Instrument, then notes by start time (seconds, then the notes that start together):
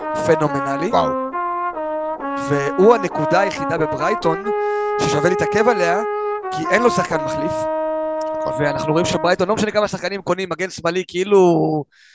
trombone
0.00 D#4
0.46 C#4
0.89 C4
1.32 F4
1.74 D#4
2.20 C#4
3.12 D#4
3.55 C#4
3.79 D#4
3.99 F4
4.22 G4
4.44 G#4
6.42 F#4
6.64 F4
7.13 D#4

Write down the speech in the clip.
פנומנלי. וואו. והוא הנקודה היחידה בברייטון ששווה להתעכב עליה, כי אין לו שחקן מחליף. נכון. ואנחנו רואים שברייטון, לא משנה כמה שחקנים קונים מגן שמאלי, כאילו...